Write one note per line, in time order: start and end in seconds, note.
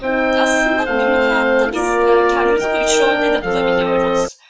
0.00 0.86 C4
0.00 0.86 D#4
0.00 1.71 C5
0.00 0.86 G5
0.86 1.72 A3
0.86 1.70 C4
0.86 1.71 F5
1.70 2.59 A#3
1.70 2.56 F4
1.70 3.42 A#4
1.70 2.59 D5
2.57 3.43 D#3
2.57 2.99 D#4
2.57 3.41 G5
3.01 3.44 D4
3.41 4.28 F3
3.41 4.28 C4
3.41 4.28 A4
3.41 3.84 F5
3.85 4.28 D#5